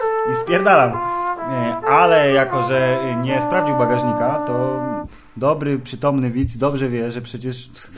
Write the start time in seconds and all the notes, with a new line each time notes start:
0.00 A4
0.46 G4
0.92 F4
1.37 E4
1.82 A4
2.28 G4
2.49 F4
2.71 E4
3.27 D4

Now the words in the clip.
i spierdalam. E, Ale jako, że nie sprawdził bagażnika, to dobry, przytomny widz dobrze wie, że przecież